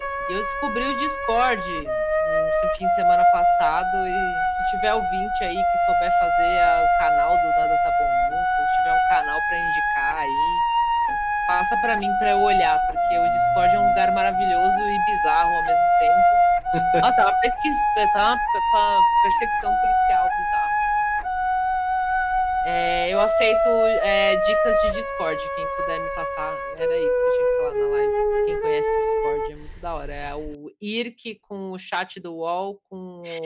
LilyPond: \new Staff \with { instrumentName = "flute" } { \time 4/4 \tempo 4 = 65 cis''2 dis''4 f''4 | fis''2 f''2~ | f''4 fis''4 gis''4 ais''4 | gis''4 fis''4 f''4. fis''8 |
gis''4 f''4 fis''4 gis''4 | ais''4 gis''16 fis''8. gis''4 fis''4~ | fis''4 e''4 dis''4 cis''4~ | cis''4 b'4 gis'4 a'4 | }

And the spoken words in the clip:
E eu descobri o Discord esse fim de semana passado. E se tiver ouvinte aí que souber fazer a- o canal do Nada Tá Bom Nunca, ou tiver um canal para indicar aí, passa para mim para eu olhar, porque o Discord é um lugar maravilhoso e bizarro ao mesmo tempo. Nossa, tá uma pesquisa, tá uma perseguição policial bizarra aqui. É, eu aceito é, dicas de Discord, quem puder me passar. Era isso que eu tinha que falar na live. Quem conhece Discord é muito da hora. É o IRC com o chat do UOL, com